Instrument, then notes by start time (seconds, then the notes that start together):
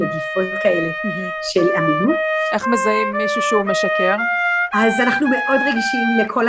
trumpet
0.00 D#5
1.56 D5
2.07 D#5
2.62 C5
3.12 D5
3.65 D#5
4.17 F5
4.70 G5
5.24 G#5
5.75 G5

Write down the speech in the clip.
לדליפות כאלה mm-hmm. של אמינות. איך מזהים מישהו שהוא משקר? אז אנחנו מאוד רגישים לכל